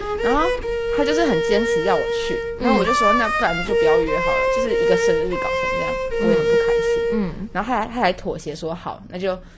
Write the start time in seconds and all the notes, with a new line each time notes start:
0.00 G#4
0.19 A#4
0.38 B4
0.62 A#4
2.65 C5
2.85 D5
3.24 D#5
3.47 F5
3.69 A#4
4.06 C5
4.68 A#4
5.31 C5
6.10 A#4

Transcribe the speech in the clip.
然后他就是很坚持要我去，然后我就说那不然就不要约好了，就是一个生日搞成这样，我也很不开心，嗯。然后他还他还妥协说好，那就